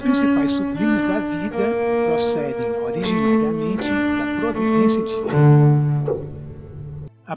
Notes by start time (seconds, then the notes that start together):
0.00 C#4
0.75 D4
1.51 A#3
3.04 A3
3.80 D4
4.54 A3
5.32 D3